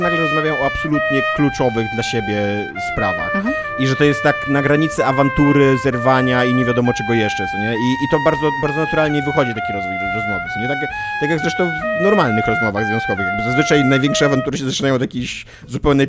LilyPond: \new Staff \with { instrumentName = "trumpet" } { \time 4/4 \tempo 4 = 132 dis''4 d''4 dis''4 g''4~ | g''2 f''8 dis''8 d''8 dis''8 | d''2. c''4~ | c''4 d''2 g''4~ |
g''4 ais''2 gis''4 | fis''4 f''2 fis''4 | gis''4 fis''4 dis''4 f''4 | g''4 f''2 dis''4 | }